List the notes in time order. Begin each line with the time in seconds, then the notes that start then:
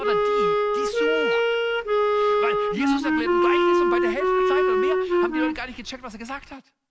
0.00 G#4
0.92 A#4
1.85 G#4
2.76 C#4
2.99 D#4
3.23 F4
4.16 F#4
5.07 F4
5.28 D#4